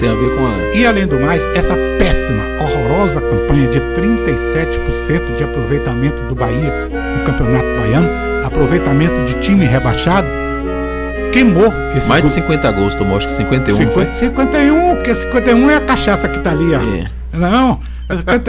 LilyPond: <<
  \new Staff \with { instrumentName = "trumpet" } { \time 4/4 \tempo 4 = 113 c''2 d''4 dis''4~ | dis''4 f''4 d''2~ | d''1 | dis''8 f''8 fis''4 dis''4 f''4 |
fis''8 e''8 dis''8 e''8 fis''4 e''4 | dis''2 f''2~ | f''2 fis''4 f''4 | dis''2 f''4 ais'4 | }
  \new Staff \with { instrumentName = "clarinet" } { \time 4/4 g'4 c''4 b'4 c''4~ | c''2 ais'2~ | ais'1 | fis'8 gis'8 ais'4 fis'4 gis'4 |
fis'2 b'8 a'8 gis'4 | a'4 gis'2.~ | gis'2 ais'4 f'4 | ais'4 gis'2 fis'4 | }
  \new Staff \with { instrumentName = "viola" } { \time 4/4 dis'2 g'2~ | g'4 f'2.~ | f'1 | dis'4 cis'4 b2 |
cis'4 b8 cis'8 dis'4 cis'4~ | cis'4 c'4 cis'2~ | cis'1~ | cis'4 c'4 cis'2 | }
  \new Staff \with { instrumentName = "tuba" } { \time 4/4 c'4 gis4 g4 c'4~ | c'4 a4 ais2~ | ais1 | b4 ais4 a4 gis4 |
ais4 b4 b,4 cis4 | fis4 gis4 cis2~ | cis4 cis'8 c'8 ais4 gis4 | fis4 gis4 cis4 fis4 | }
>>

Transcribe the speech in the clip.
Tem a ver com a. E além do mais, essa péssima, horrorosa campanha de 37% de aproveitamento do Bahia no Campeonato Baiano, aproveitamento de time rebaixado, queimou esse Mais de grupo. 50 gols, tomou acho que 51, não foi? 50, 51, que 51 é a cachaça que tá ali, ó. É. Não,